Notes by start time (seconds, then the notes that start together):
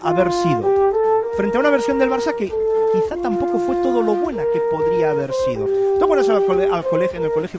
0.03 F4
0.62 G4
0.91 A4
1.22 A#4
2.49 A4
3.10 F4
4.32 A#4
5.28 C5
5.54 G4
6.82 C5
7.16 A#4